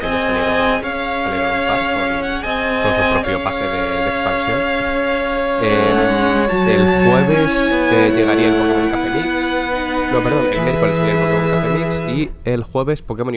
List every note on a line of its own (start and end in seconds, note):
0.00 0.80 C4
0.00 5.66 G#4
0.00 0.81 D#5
0.00 0.83 G#5
0.80 2.43 C#4
0.80 2.43 C#5
0.80 2.21 F5
2.21 2.42 F#5
2.42 3.25 C4
2.42 3.23 D#5
2.42 3.23 G#5
3.23 5.68 C#4
3.23 8.90 C#5
3.23 5.66 F5
5.66 6.08 A3
5.66 6.47 C#4
5.66 6.48 F#5
6.08 6.49 G#3
6.48 7.31 F#3
6.48 7.29 F#4
6.48 7.29 A5
7.29 7.70 C#4
7.29 9.72 E4
7.29 8.08 G#5
7.70 8.11 B3
8.08 8.90 A3
8.08 10.51 F#5
8.90 10.52 B3
8.90 12.18 B4
9.72 10.53 D#4
10.54 12.18 E3
10.54 12.19 G#4
10.54 12.16 E5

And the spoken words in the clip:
que ya salieron, salieron un par con, con su propio pase de, de expansión. Eh, El jueves eh, llegaría el Pokémon Café Mix. No, perdón, el miércoles sería el Pokémon Café Mix. Y el jueves Pokémon